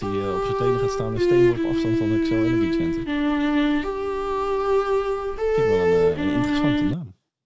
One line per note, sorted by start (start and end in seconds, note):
0.01 1.16 G4
1.16 1.54 F4
1.56 3.06 E4
3.06 3.83 D4
3.83 5.37 G4
5.37 6.14 A4
6.16 6.93 D4